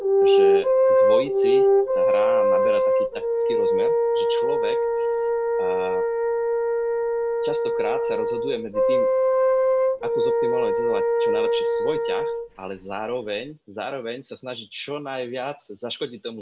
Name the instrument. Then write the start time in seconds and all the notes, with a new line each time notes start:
horn
0.00 G4
0.62 C5
1.25 G4
1.86 C5
3.12 A#4
8.73 C5
10.01 A#4